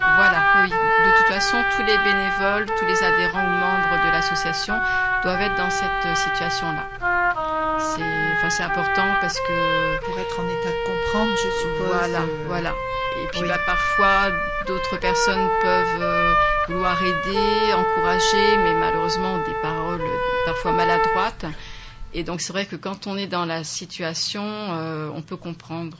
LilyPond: \new Staff \with { instrumentName = "oboe" } { \time 4/4 \tempo 4 = 90 fis'8 g'8 a'4 g'2 | a'4 g'2 fis'4 | g'2~ g'8 f'8 dis'4 | gis'4 g'4 c''4 ais'4~ |
ais'2. c''4 | d''2 c''8 ais'8 a'4 | d''4 cis''4 a'2~ | a'2 b'4 a'4 | }